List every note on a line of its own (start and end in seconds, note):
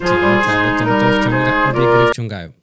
0.00 0.21 F3
0.00 0.42 F4
0.00 0.86 G#4
0.00 0.83 C5
0.21 0.42 G3
0.43 0.88 G#3
0.43 1.71 D#4
0.83 1.31 G3
0.83 1.27 A#4
0.83 1.29 A#4
1.30 1.74 G#3
1.30 1.73 G#4
1.30 1.72 C5
1.71 2.12 A#3
1.71 2.12 F4
1.71 2.12 A#4
1.71 2.12 D5